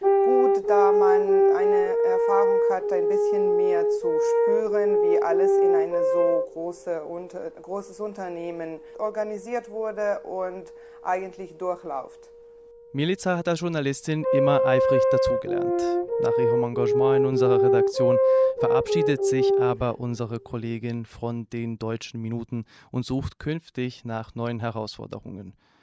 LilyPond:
\new Staff \with { instrumentName = "horn" } { \time 4/4 \tempo 4 = 97 g'4 gis'4 g'8 gis'8 ais'4~ | ais'8 gis'2 ais'4 gis'8~ | gis'8 g'4 c''4 ais'4.~ | ais'1~ |
ais'1~ | ais'2. c''4~ | c''4 f'4 ais'4 gis'4 | g'4 c''4 ais'8 gis'8 g'4 | }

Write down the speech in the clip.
gut, da man eine Erfahrung hat, ein bisschen mehr zu spüren, wie alles in eine so große unter, großes Unternehmen organisiert wurde und eigentlich durchläuft. Milica hat als Journalistin immer eifrig dazugelernt. Nach ihrem Engagement in unserer Redaktion verabschiedet sich aber unsere Kollegin von den deutschen Minuten und sucht künftig nach neuen Herausforderungen.